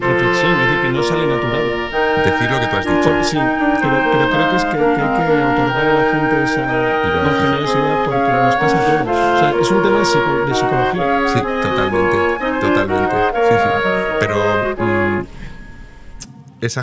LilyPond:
<<
  \new Staff \with { instrumentName = "flute" } { \time 4/4 \tempo 4 = 126 c''2 d''2 | g''2 gis''4 g''4~ | g''4 f''2. | g''1 |
gis''4 f''4 fis''4 f''4 | cis''2 fis''4 f''8 fis''8 | gis''2. fis''4 | f''4 dis''2 cis''4 | }
  \new Staff \with { instrumentName = "oboe" } { \time 4/4 a'2 ais'2~ | ais'1 | c''2 ais'2~ | ais'2 dis''2~ |
dis''4 cis''2 c''4 | ais'2~ ais'8 c''8 cis''4 | dis''4 cis''4 dis''16 c''8. ais'8 c''8 | cis''2 c''4 gis'4 | }
  \new Staff \with { instrumentName = "clarinet" } { \time 4/4 f'1 | dis'2 f'4 dis'4~ | dis'2 d'8 c'8 d'4 | dis'2 ais'2 |
gis'2 cis'8 dis'8 f'4~ | f'2 fis'4 gis'4~ | gis'8 fis'8 f'4 dis'8 f'8 fis'8 gis'8 | ais'2 gis'8. fis'16 f'4 | }
  \new Staff \with { instrumentName = "bassoon" } { \time 4/4 f2 ais4 ais,4 | dis4 dis'4 d'4 dis'8 d'8 | c'8 ais8 gis4 ais8 gis8 ais4 | dis2 dis'4 cis'4 |
c'4 cis'8 c'8 ais4 a4 | ais2 dis'4 cis'4 | c'4 ais4 c'8 d'8 dis'4 | ais8 gis8 fis8 dis8 gis4 cis4 | }
>>